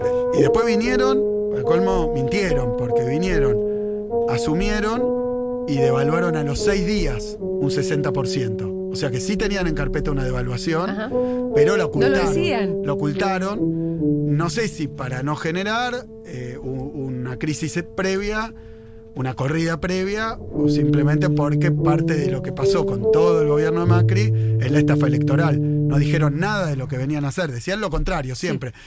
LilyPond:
\new Staff \with { instrumentName = "tuba" } { \time 4/4 \tempo 4 = 73 b8 ais8 gis4 ais4 b8 ais8 | gis4 ais4 b4 ais4 | gis4 fis2.~ | fis4. b8 a8 g4. |
fis8 e8 d8 a2~ a8~ | a1~ | a4 d4. e8 fis8 g8 | a4 a,4 d2 | }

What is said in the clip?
y después vinieron, para colmo, mintieron, porque vinieron, asumieron y devaluaron a los seis días un 60%. O sea que sí tenían en carpeta una devaluación, Ajá. pero la No lo ocultaron. decían. Lo ocultaron. No sé si para no generar eh, una crisis previa, una corrida previa, o simplemente porque parte de lo que pasó con todo el gobierno de Macri es la estafa electoral. No dijeron nada de lo que venían a hacer, decían lo contrario siempre.